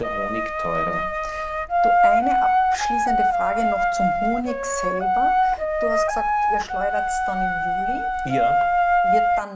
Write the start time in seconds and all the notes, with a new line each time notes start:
0.01 D#5
1.68 F5
2.20 F#5
2.79 G#5
3.06 F#5
3.31 F5
4.45 C#5
4.99 F#5
5.57 D#5
6.08 G#5
6.67 F#5
8.29 F5